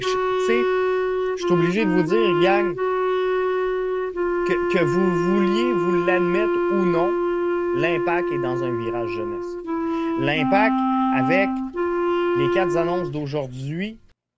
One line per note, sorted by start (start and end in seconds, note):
0.00 1.38 F#4
1.39 1.73 F4
1.75 2.06 D#4
2.06 2.74 F4
2.74 4.12 F#4
4.13 9.64 F4
9.64 10.33 E4
10.33 11.71 C4
11.73 13.11 F4